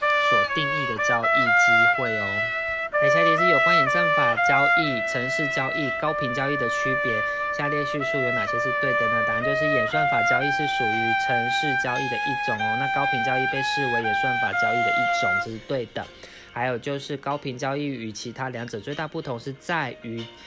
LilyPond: \new Staff \with { instrumentName = "trumpet" } { \time 4/4 \tempo 4 = 124 d''4 cis''4 d''8 e''8 f''4 | e''2 d''4 e''4 | d''4 f''4 e''2~ | e''8 d''2.~ d''8~ |
d''8 e''4 d''2 dis''8~ | dis''8 f''4 g''2~ g''8~ | g''8 gis''4. g''2 | gis''4 g''4 f''2 | }